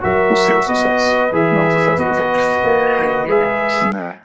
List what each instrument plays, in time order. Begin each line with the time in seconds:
0.00 tuba F#3, trombone F#4, horn A#4, trumpet E5
0.65 tuba B3, horn B4, trumpet D#5
1.32 tuba E3, trombone G#4, trumpet E5
1.97 tuba B3, trombone F#4, trumpet D#5
2.63 tuba A#3
3.26 tuba G#3, trombone G#4, trumpet E5